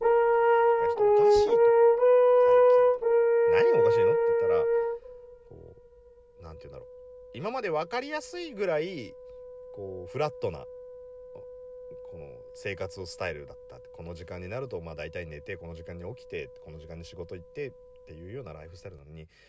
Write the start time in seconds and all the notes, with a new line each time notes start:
0.00 A#4
0.97 G#4
1.48 A#4
1.98 B4
3.01 A#4
5.01 B4